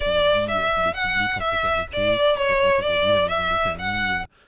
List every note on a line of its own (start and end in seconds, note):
0.00 0.47 D5
0.48 0.93 E5
0.93 1.39 F#5
1.39 1.87 E5
1.92 2.37 D5
2.37 2.81 C#5
2.81 3.28 D5
3.28 3.75 E5
3.78 4.25 F#5